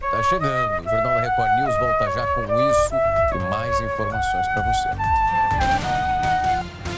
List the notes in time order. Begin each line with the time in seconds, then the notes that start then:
0.01 C#5
0.39 D#5
0.85 E5
1.25 F#5
1.66 D#5
2.06 C#5
2.48 D5
2.91 E5
3.31 C#5
4.11 F#5
4.97 A5
5.58 G5
5.82 F#5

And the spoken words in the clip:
Está chegando. O Jornal da Record News volta já com isso e mais informações para você.